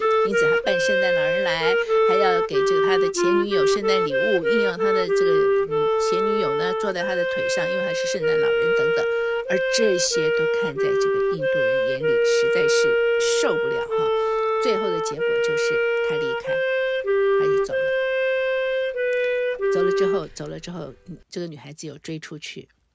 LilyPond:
\new Staff \with { instrumentName = "clarinet" } { \time 4/4 \tempo 4 = 95 a'8 ais'8 c''4. ais'8 a'4 | g'4 f'8 g'8 a'8 c''8 ais'8 a'8 | g'4 a'2 c''4~ | c''4 ais'2 c''4 |
ais'4 g'4 c''4 ais'4~ | ais'2 a'2 | ais'2 c''4 g'4 | c''2 b'4 g'4 | }